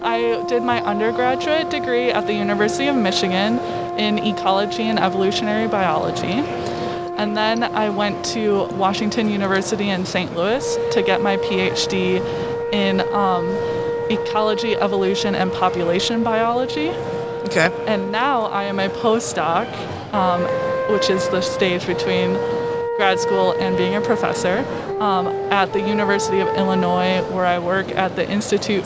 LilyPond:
\new Staff \with { instrumentName = "horn" } { \time 4/4 \tempo 4 = 70 f'1~ | f'1~ | f'1~ | f'16 ais'2.~ ais'8.~ |
ais'1~ | ais'2.~ ais'8 c''8~ | c''4. ais'2~ ais'8~ | ais'4 g'4 a'2 | }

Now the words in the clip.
I did my undergraduate degree at the University of Michigan in ecology and evolutionary biology. And then I went to Washington University in St. Louis to get my PhD in um, ecology, evolution, and population biology. Okay. And now I am a postdoc, um, which is the stage between grad school and being a professor um, at the University of Illinois, where I work at the Institute